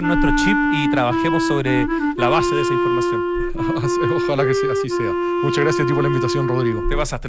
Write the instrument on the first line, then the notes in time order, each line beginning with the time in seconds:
clarinet
0.00 D4
1.06 E4
1.62 D4
1.86 E4
1.99 D4
2.15 F4
3.54 E4
3.80 F4
4.34 G4
4.87 F4